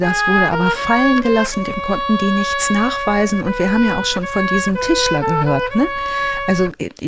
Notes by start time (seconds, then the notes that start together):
0.01 G#4
0.51 A#4
0.75 C#5
1.22 C5
1.51 C#5
3.45 B4
4.22 C#5
4.74 B4
5.20 A4
5.45 B4
5.70 C#5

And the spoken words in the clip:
Das wurde aber fallen gelassen. Dem konnten die nichts nachweisen. Und wir haben ja auch schon von diesem Tischler gehört, ne? Also äh,